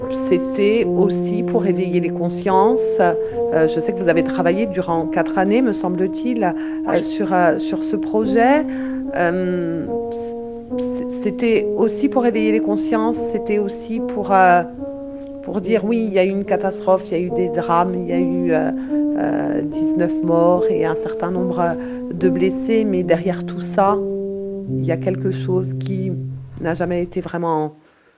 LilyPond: \new Staff \with { instrumentName = "tuba" } { \time 4/4 \tempo 4 = 73 c'4 f2 a4 | ais4 c'8 cis'8 dis'2~ | dis'2 c'4 cis'4 | ais4 b4 gis4 dis'4 |
ais4 b4 cis'4 fis4 | gis4 ais4 c'4 d'4 | dis'4 a4 b4 c'4 | f4 g4 c2 | }